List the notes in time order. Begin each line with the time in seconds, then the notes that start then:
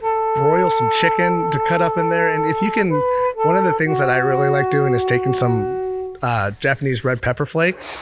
0.00 A4
2.88 B4
3.34 A4
3.82 F#4